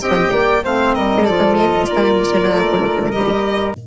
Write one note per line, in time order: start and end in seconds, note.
0.00 0.31 C4
0.00 0.62 G4
0.00 0.31 D#5
0.00 0.63 G5
0.31 0.62 A#3
0.31 0.62 D5
0.63 0.96 A3
0.63 1.27 C4
0.63 0.95 C5
0.63 0.94 F5
0.94 1.27 G3
0.94 1.23 A#4
0.94 1.25 D#5
1.23 1.89 F3
1.23 3.11 F4
1.23 1.86 A4
1.23 1.56 D5
1.56 1.86 D#5
1.86 2.50 A#3
1.86 3.74 A#4
1.86 3.11 D5
2.50 3.13 A3
3.11 3.74 G3
3.11 3.74 G4
3.11 3.73 D#5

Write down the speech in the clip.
su aldea. Pero también estaba emocionada por lo que vendría.